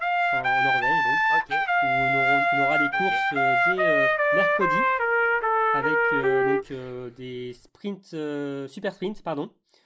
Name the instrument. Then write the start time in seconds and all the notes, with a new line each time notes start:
trumpet
0.00 F5
0.43 G5
0.81 A5
1.50 G5
1.67 F5
2.92 G5
3.34 F5
3.77 D#5
4.17 D5
4.60 C5
4.99 A#4
5.42 A4
5.82 A#4
6.23 G4